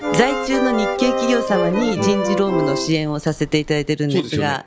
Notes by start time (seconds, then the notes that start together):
0.00 D4 G#4 B4 F5
0.26 C4 C5
0.46 B3 G4 D5 G5
0.73 F5
0.96 C4 C5 D#5
1.47 F3 G#4 D5
1.70 D4 B4 D#5
1.82 A4 F5
1.94 G3 G4 B4 D5
2.20 F4
2.43 C3 E4 G4 C5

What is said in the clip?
在中の日系企業様に人事労務の支援をさせていただいてるんですが、そうですよね。